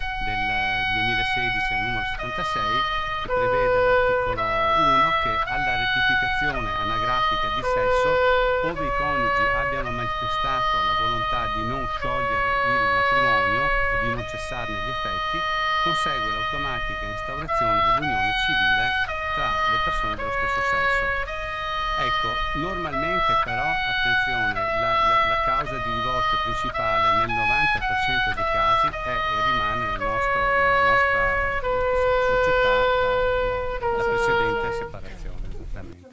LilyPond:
\new Staff \with { instrumentName = "oboe" } { \time 4/4 \tempo 4 = 55 fis''2 dis''4 b'4 | e''4 fis''4 dis''4 b'4 | cis''4 dis''2 cis''4~ | cis''4 dis''2. |
e''8 fis''4 dis''4 cis''4 dis''8~ | dis''4 e''8 fis''4 e''4 dis''8~ | dis''8 e''8 gis''8 fis''8 e''8 dis''4 cis''8~ | cis''4 b'2 ais'4 | }